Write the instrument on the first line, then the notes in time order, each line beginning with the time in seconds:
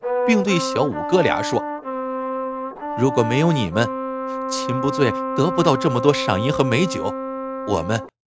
trombone
0.02 B3
0.46 C4
0.91 D4
1.83 C4
2.79 D4
3.70 C4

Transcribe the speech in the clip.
并对小五哥俩说：“如果没有你们，秦不醉得不到这么多赏银和美酒，我们